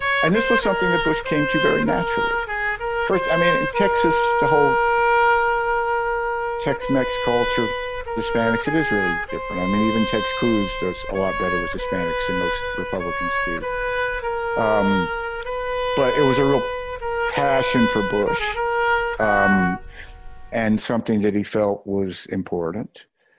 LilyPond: \new Staff \with { instrumentName = "oboe" } { \time 4/4 \tempo 4 = 97 cis''8 c''8 ais'4 c''4 ais'4 | gis'8 ais'8 c''4 ais'2~ | ais'2. b'4~ | b'4 ais'4 gis'4 c''4~ |
c''2 cis''4 b'4~ | b'4 cis''4 b'4 ais'4~ | ais'4 b'2~ b'8 ais'8 | b'4. ais'16 gis'16 ais'4 fis'4 | }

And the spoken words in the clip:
and this was something that Bush came to very naturally. First, I mean, in Texas, the whole Tex-Mex culture of Hispanics, it is really different. I mean, even Ted Cruz does a lot better with Hispanics than most Republicans do. Um, but it was a real passion for Bush um, and something that he felt was important.